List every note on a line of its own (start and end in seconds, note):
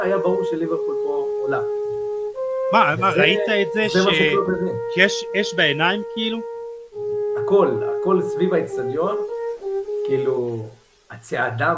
0.00 0.59 A#4
0.59 2.34 G#4
2.34 2.93 C5
2.97 6.92 A#4
6.92 8.68 G#4
8.68 8.98 G4
8.99 9.28 G#4
9.28 9.57 A#4
9.61 9.84 G4
9.84 10.43 G#4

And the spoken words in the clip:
היה ברור שליברפול פה עולה. מה, מה, ראית את זה שיש אש בעיניים כאילו? הכל, הכל סביב האצטדיון, כאילו, הצעדה